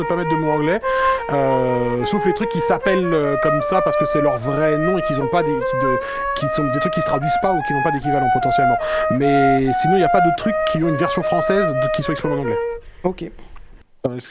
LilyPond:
\new Staff \with { instrumentName = "flute" } { \time 4/4 \tempo 4 = 150 ais'2 c''4 ais'4~ | ais'4 gis'4 ais'4 c''8 cis''8 | dis''4 d''2 dis''4~ | dis''4 ais'4 c''4 cis''4 |
dis''2 f''8 fis''8 gis''4 | fis''4 f''4 dis''4 f''4 | fis''4 f''4 dis''4 cis''4 | dis''2 cis''8 b'8 ais'4 | }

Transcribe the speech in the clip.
ne pas mettre de mots anglais, euh, sauf les trucs qui s'appellent euh, comme ça parce que c'est leur vrai nom et qu'ils ont pas des, qui, de, qui sont des trucs qui se traduisent pas ou qui n'ont pas d'équivalent potentiellement. Mais sinon, il n'y a pas de trucs qui ont une version française de- qui soit exprimée en anglais. Ok. Est-ce